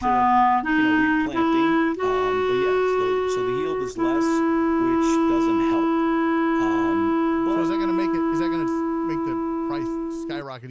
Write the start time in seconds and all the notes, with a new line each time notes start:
0.01 B3
0.63 D#4
1.32 E4
1.96 F#4
3.95 E4